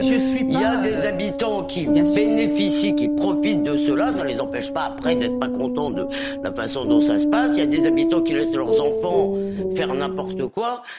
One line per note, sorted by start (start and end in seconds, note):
0.00 0.91 C4
0.94 1.85 C#4
1.86 4.12 D4
4.12 5.02 C#4
5.02 5.92 B3
5.92 6.83 C#4
6.86 7.75 D4
7.75 8.66 E4
8.66 9.10 A3
9.10 9.56 G3
9.57 10.48 F#3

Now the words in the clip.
Ah je suis pas, il y a des euh, habitants qui bénéficient, qui profitent de cela. Ça ne les empêche pas après d'être pas contents de la façon dont ça se passe. Il y a des habitants qui laissent leurs enfants faire n'importe quoi.